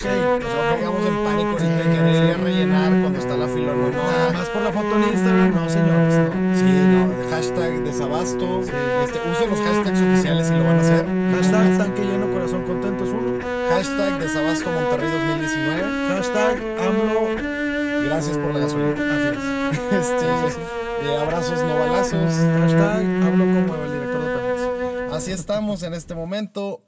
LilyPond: \new Staff \with { instrumentName = "cello" } { \time 4/4 \tempo 4 = 76 b8 ais8 gis4 e4 fis4 | b,4 b8 ais8 gis8 fis8 e4 | fis4 b,2 b8 ais8 | gis8 fis8 e4 fis4 b,4~ |
b,4 b8 cis'8 dis'8 b8 e'8 dis'8 | cis'8 b8 a4 d'4 d4 | d'8 cis'8 b4 ais4 b4 | e4 fis4 b2 | }